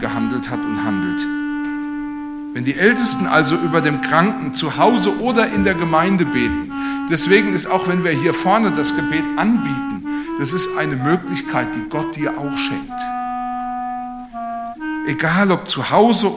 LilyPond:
\new Staff \with { instrumentName = "clarinet" } { \time 4/4 \tempo 4 = 126 cis'4 d'2.~ | d'2 c'2~ | c'2 d'4 c'8 d'8 | e'4 d'4 cis'4 d'4 |
fis'4 e'4 d'2 | cis'4 d'8 e'8 fis'4 b8 cis'8 | dis'4 e'8 dis'8 cis'4 b4~ | b2 ais4 dis'4 | }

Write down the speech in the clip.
gehandelt hat und handelt. Wenn die Ältesten also über dem Kranken zu Hause oder in der Gemeinde beten, deswegen ist auch, wenn wir hier vorne das Gebet anbieten, das ist eine Möglichkeit, die Gott dir auch schenkt. Egal ob zu Hause